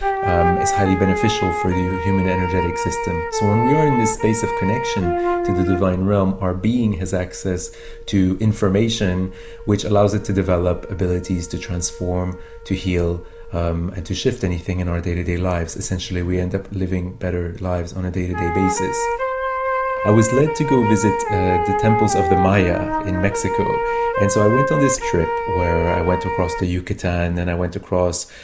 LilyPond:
\new Staff \with { instrumentName = "flute" } { \time 4/4 \tempo 4 = 72 g'4 gis'4 ais'2 | a'4 ais'4 f'4 ais'4~ | ais'1~ | ais'1~ |
ais'1~ | ais'2 gis'8 ais'8 c''4~ | c''8 ais'4 gis'4 g'8 dis'4 | ais'4 c''4 ais'2 | }